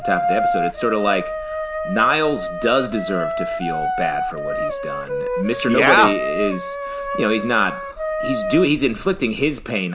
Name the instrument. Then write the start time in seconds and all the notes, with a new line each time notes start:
flute
0.00 F5
0.73 D#5
2.89 E5
3.59 F#5
4.33 D#5
4.69 C#5
5.07 B4
5.42 C#5
5.81 D#5
6.50 C#5
7.96 D#5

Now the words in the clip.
top of the episode, it's sort of like Niles does deserve to feel bad for what he's done. Mister Yeah. Nobody is, you know, he's not. He's doing. He's inflicting his pain